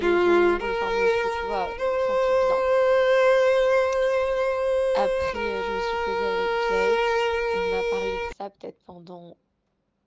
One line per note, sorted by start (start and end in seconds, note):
0.01 0.59 F4
0.59 1.78 A#4
1.78 5.34 C5
5.34 8.31 A#4